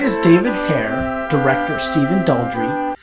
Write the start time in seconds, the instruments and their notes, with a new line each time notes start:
0.00 bassoon A3, clarinet E4, oboe A4, flute C5
0.42 bassoon B3, clarinet D4, oboe G4, flute D5
0.83 clarinet C4, bassoon C4, flute E5
1.27 bassoon B3, clarinet D4, flute F5
1.68 clarinet C4, bassoon C4, flute E5
2.34 flute F5
2.52 bassoon B3, clarinet D4, flute G5